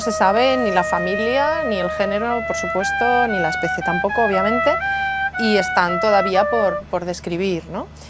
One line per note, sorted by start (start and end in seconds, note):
0.00 2.29 D#5
2.29 2.79 E5
2.79 3.28 G5
3.28 3.79 F#5
3.80 4.05 G5
4.07 4.32 G#5
4.32 4.80 E5
4.80 5.31 G5
5.33 5.83 F#5
5.87 6.34 E5
6.34 6.84 D5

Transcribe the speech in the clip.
se sabe ni la familia, ni el género, por supuesto, ni la especie tampoco, obviamente, y están todavía por, por describir, ¿no?